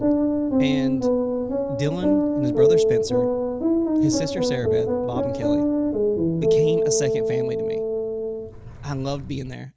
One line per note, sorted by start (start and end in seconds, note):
0.00 0.50 D4
0.50 1.00 C4
1.00 1.49 B3
1.49 2.01 C#4
2.01 2.53 D4
2.54 3.06 A3
3.10 3.60 B3
3.60 3.85 E4
3.85 4.11 D#4
4.12 4.37 C#4
4.37 4.62 B3
4.63 4.86 A3
4.86 5.12 B3
5.15 5.41 C#4
5.41 5.92 D4
5.92 6.16 G#3
6.16 6.41 E3
6.41 8.48 A3